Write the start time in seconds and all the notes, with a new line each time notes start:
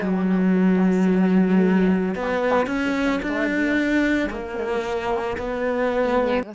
0.00 F#3
2.14 B3
2.66 C#4
3.21 D4
4.30 A#3
5.37 B3